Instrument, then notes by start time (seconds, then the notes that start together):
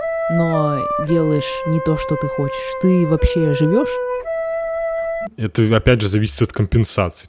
flute
0.00 E5
0.53 D5
1.07 C5
3.17 B4
4.23 E5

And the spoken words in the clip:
но делаешь не то, что ты хочешь, ты вообще живешь? Это, опять же, зависит от компенсации.